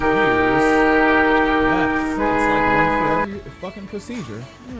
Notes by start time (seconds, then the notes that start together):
0.00 D#3 D#4 G4 A#4
2.16 G#3 G#4 B4